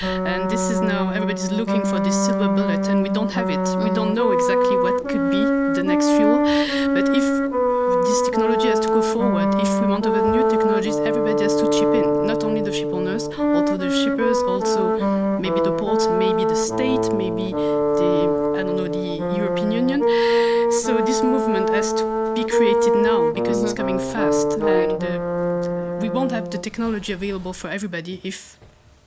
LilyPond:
\new Staff \with { instrumentName = "bassoon" } { \time 4/4 \tempo 4 = 72 fis2 g2 | fis4 b4 cis'4 d'4 | cis'4 b4 a4 g4 | a4 d2. |
d'8 cis'8 b8 a8 g8 e8 a4 | a,4 d2 f4 | ais4 a2 ais4 | ais,8 c8 d8 dis8 f2 | }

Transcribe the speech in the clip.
and this is now everybody's looking for this silver bullet, and we don't have it. Mm-hmm. We don't know exactly what could be the next fuel, but if this technology has to go forward. If we want to have new technologies, everybody has to chip in, not only the ship owners, also the shippers, also maybe the ports, maybe the state, maybe the I don't know the European Union. So this movement has to be created now because mm-hmm. it's coming fast, right. and uh, we won't have the technology available for everybody if